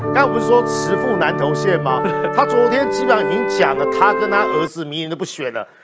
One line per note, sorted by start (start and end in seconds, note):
0.00 1.85 D3
0.00 1.87 A3
0.00 1.85 F#4
0.00 1.88 D5
1.85 2.78 F#3
1.85 3.75 D4
1.85 2.79 A4
1.85 2.80 A4
2.79 3.73 G3
2.79 4.20 G4
2.79 3.74 B4
3.74 4.67 A3
3.74 4.67 C4
3.74 4.67 C5
4.20 4.67 F#4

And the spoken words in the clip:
刚刚不是说慈父难投线吗？他昨天基本上已经讲了，他跟他儿子明年都不选了。